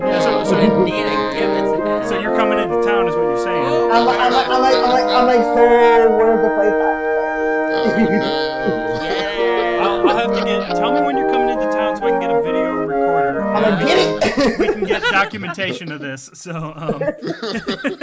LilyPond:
<<
  \new Staff \with { instrumentName = "flute" } { \time 4/4 \tempo 4 = 135 gis'4 ais'4 c''4 ais'4 | c''8 cis''8 dis''4 d''2~ | d''2 dis''4 f''4~ | f''8 fis''4. g''2~ |
g''1~ | g''4 d''2 dis''4 | f''4 g''4 gis''4 g''8 f''8 | dis''4 f''4 dis''8. cis''16 c''4 | }
  \new Staff \with { instrumentName = "horn" } { \time 4/4 dis'1~ | dis'4 f'2 ais'4~ | ais'2 fis'4 b'4 | ais'1~ |
ais'1~ | ais'1 | gis'4 g'4 c''4 ais'4~ | ais'8 gis'4. ais'4 gis'4 | }
  \new Staff \with { instrumentName = "horn" } { \time 4/4 c'4 ais4 gis4 g4 | gis8 ais8 c'4 ais4 f'4~ | f'2 dis'2 | d'4 dis'2.~ |
dis'1~ | dis'4 f'2 ais4 | d'4 dis'2 cis'4 | dis'4 cis'4 ais4 dis'4 | }
  \new Staff \with { instrumentName = "bassoon" } { \time 4/4 gis4 g4 gis4 dis4 | gis4 a4 ais2~ | ais2 b8 ais8 gis4 | ais4 dis2.~ |
dis1~ | dis4 ais4 gis4 g4 | f4 dis4 gis4 ais4 | c'4 cis'4 g4 gis4 | }
>>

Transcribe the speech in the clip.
Okay. Yeah, so- Oh, so- Anita, man. give it to him. So you're coming into town, is what you're saying. Oh. I'm like, I'm like, I'm like, I'm like, I'm like, so where's the flight at? Oh no. Get it. I'll, I'll have to get. Tell me when you're coming into town so I can get a video recorder. I'm like, we get can- it. We can get documentation of this, so um,